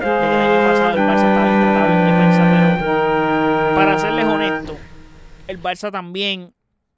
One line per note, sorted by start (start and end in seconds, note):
0.00 0.92 G#3
0.00 0.92 G#4
0.00 0.93 C5
0.00 0.92 F5
0.92 1.84 G3
0.92 2.77 D4
0.92 2.78 B4
0.92 4.65 G5
1.86 2.78 F3
2.79 4.64 D#3
2.79 4.66 D#4
2.79 4.64 A#4